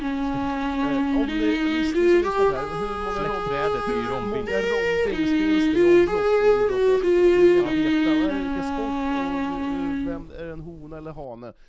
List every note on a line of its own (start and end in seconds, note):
0.00 1.28 C#4
1.28 1.91 D#4
1.94 2.23 F4
2.23 2.55 G4
2.56 4.47 G#4
4.47 5.11 A#4
5.11 5.75 D#4
5.75 6.07 F4
6.07 6.68 G#4
6.68 7.00 F#4
7.02 7.65 F4
7.65 8.28 D#4
8.29 10.20 C#4